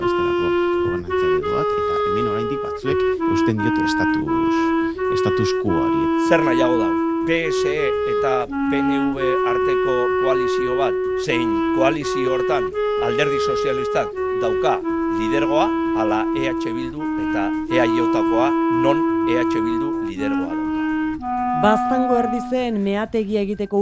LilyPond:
\new Staff \with { instrumentName = "clarinet" } { \time 4/4 \tempo 4 = 85 f'4. fis'8 gis'2 | fis'8 e'8 dis'4 e'4 fis'4 | e'2~ e'8 fis'8 gis'4 | cis'4 fis'2. |
e'4 fis'4 gis'2 | fis'4 e'2. | dis'4 e'2.~ | e'8 cis'8 dis'4 b2 | }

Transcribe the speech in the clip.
bestelako gobernantza ereduat eta hemen oraindik batzuek eusten diote estatus status quoari. Zer nahiago dau? PSE eta PNV arteko koalizio bat, zein koalizio hortan alderdi sozialistak dauka lidergoa, ala EH Bildu eta EAJ-takoa non EH Bildu lidergoa dauka. Baztango erdizen meategia egiteko